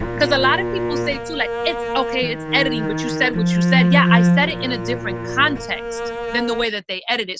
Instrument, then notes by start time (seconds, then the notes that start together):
cello
0.00 A#2
1.12 A#3
2.22 D#3
3.34 F3
4.45 A#2
5.56 A#3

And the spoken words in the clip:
because a lot of people say too like it's okay it's editing but you said what you said. Yeah i said it in a different context than the way that they edit it.